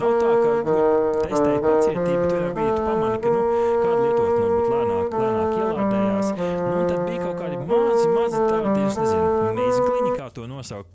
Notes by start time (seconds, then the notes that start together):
0.00 A#3
0.63 D#3
1.29 D3
1.61 D#3
1.93 F3
2.54 A3
3.21 A#3
5.10 A3
5.74 G3
6.36 F3
7.67 A#3
8.30 A3
8.62 G3
8.94 A3
9.53 B3